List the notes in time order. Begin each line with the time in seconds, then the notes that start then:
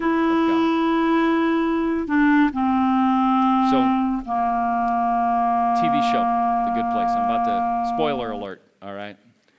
0.00 E4
2.07 D4
2.53 C4
4.25 A#3